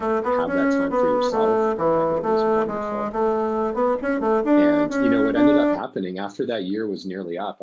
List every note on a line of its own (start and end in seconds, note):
0.00 0.22 A3
0.23 0.45 B3
0.46 0.90 C#4
0.90 1.31 B3
1.31 1.75 A3
1.77 2.21 E3
2.22 2.66 A3
2.67 3.11 G#3
3.12 3.74 A3
3.74 3.96 B3
4.02 4.20 C#4
4.20 4.42 A3
4.44 4.89 D4
4.89 5.33 C#4
5.34 5.78 D4